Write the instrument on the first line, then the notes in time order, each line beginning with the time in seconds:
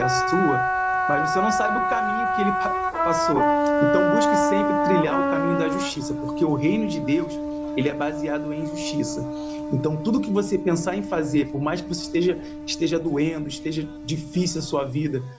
trombone
0.00 F#4
2.93 E4
3.37 D4
5.09 C#4
5.92 D4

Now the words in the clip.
a sua, mas você não sabe o caminho que ele passou. Então busque sempre trilhar o caminho da justiça, porque o reino de Deus ele é baseado em justiça. Então, tudo que você pensar em fazer, por mais que você esteja, esteja doendo, esteja difícil a sua vida,